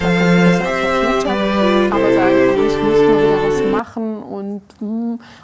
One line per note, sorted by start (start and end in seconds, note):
0.00 0.61 F3
0.00 0.62 A4
0.00 1.26 C5
0.00 0.63 F5
0.61 1.24 C4
0.61 1.59 G4
0.61 1.24 E5
1.24 1.90 G3
1.24 1.91 B4
1.24 1.88 D5
1.61 1.92 F4
1.92 2.55 C3
1.92 2.55 E4
1.92 2.22 A4
1.92 2.56 C5
2.22 2.85 G4
2.55 3.79 D3
2.55 3.51 D4
2.55 3.79 A4
2.85 3.17 A4
3.20 3.79 F#4
3.54 3.79 C4